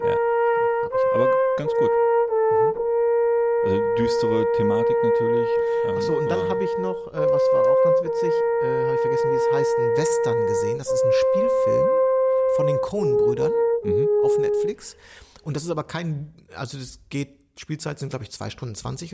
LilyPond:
\new Staff \with { instrumentName = "horn" } { \time 4/4 \tempo 4 = 130 ais'2 c''4. ais'8~ | ais'4 a'4 ais'2~ | ais'1~ | ais'2.~ ais'8 c''8~ |
c''4. ais'2~ ais'8~ | ais'2.~ ais'8 c''8~ | c''1 | gis'4 ais'4 gis'2 | }